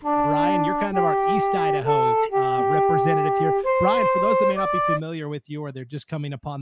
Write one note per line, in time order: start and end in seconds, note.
0.02 0.91 D4
0.91 1.82 G4
1.84 2.28 A4
2.28 3.63 G4
3.63 4.54 C5
4.54 4.99 D5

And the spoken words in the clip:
Bryan, you're kind of our East Idaho uh, representative here. Bryan, for those that may not be familiar with you or they're just coming upon